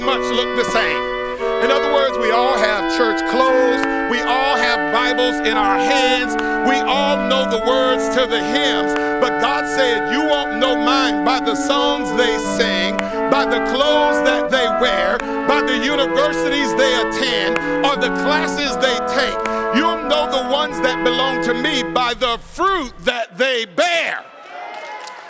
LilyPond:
<<
  \new Staff \with { instrumentName = "flute" } { \time 4/4 \tempo 4 = 87 d''2 e''4 d''4 | g''2 fis''2 | g''4 fis''4 e''2 | fis''1~ |
fis''2 e''2 | d''4 e''8 d''8 cis''4 b'4 | cis''4 b'4 a'4 b'4 | cis''4 b'2. | }
  \new Staff \with { instrumentName = "oboe" } { \time 4/4 b'2 cis''4 b'4~ | b'4 a'2. | b'4 fis'4 b'4 a'4~ | a'1~ |
a'4 b'2 a'8 g'8 | fis'4 e'4 a'4 gis'4 | a'4 gis'4 fis'4 e'4~ | e'2 gis'2 | }
  \new Staff \with { instrumentName = "clarinet" } { \time 4/4 fis'2 g'4 fis'4 | e'2 d'2~ | d'2. cis'4 | d'1~ |
d'2. cis'4 | d'4 b4 cis'8 d'8 e'4~ | e'4. d'8 cis'4 b4 | a4 b4 e'2 | }
  \new Staff \with { instrumentName = "bassoon" } { \time 4/4 b,4 b4 ais4 b4 | e'4 cis'4 d'2 | b4 a4 g4 a4 | d2. d'4~ |
d'8 cis'8 b8 a8 g4 a4 | b4 gis4 a4 e4 | a4 e4 fis4 gis4 | a4 gis4 e2 | }
>>